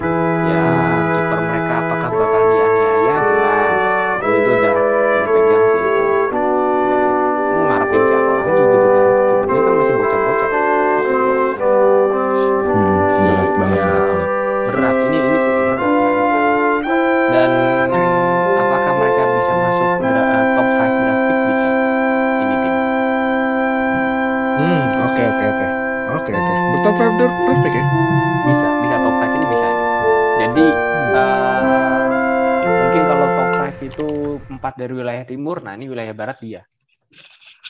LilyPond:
<<
  \new Staff \with { instrumentName = "trumpet" } { \time 4/4 \tempo 4 = 57 b'2 cis''4 d''4 | e''8 d''8 cis''4 d''2~ | d''4 c''2 d''4~ | d''2 e''4 f''4 |
g''4 a''2 g''4~ | g''1~ | g''4 a''2.~ | a''4 g''4. f''4. | }
  \new Staff \with { instrumentName = "horn" } { \time 4/4 gis'2 a'2 | b'4 a'8 g'8 fis'4 g'4~ | g'2 fis'4 g'4~ | g'4 b'4 c''4 b'8 a'8 |
c''1~ | c''1~ | c''2. d''4~ | d''2 c''2 | }
  \new Staff \with { instrumentName = "trombone" } { \time 4/4 e'2. fis'4 | e'2 d'4. c'8 | b4 c'8 e'8 d'8 c'8 b8 c'8 | d'4 g'2 f'4 |
e'4 f'2 e'4~ | e'1~ | e'4 f'2.~ | f'2 e'4 a'4 | }
  \new Staff \with { instrumentName = "tuba" } { \time 4/4 e2 a4 gis8 fis8 | gis4 a4 b4. a8 | g4 a2 g4 | b4 g4 c'4 d'4 |
e'4 f8 g8 a8 f8 c'4~ | c'1~ | c'4 f4 f'8 e'8 d'8 c'8 | ais8 a8 ais8 g8 c'4 f4 | }
>>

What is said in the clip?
Ya Hmm. kiper mereka apakah bakal dianiaya? Jelas. Itu itu udah gue pegang sih itu. Nggak mau ngarepin siapa lagi gitu kan. Kipernya kan masih bocah-bocah gitu loh. Hmm. Jadi, Berat banget, ya, berat, berat. berat. Ini ini berat. Nggak enggak dan apakah mereka bisa masuk dra- eh, top 5 draft pick bisa ini tim Hmm. Hmm, oke oke oke. Oke oke. Bertop five draft pick ya? bisa bisa top 5 ini bisa nih jadi Hmm. eh mungkin kalau top 5 itu empat dari wilayah timur nah ini wilayah barat dia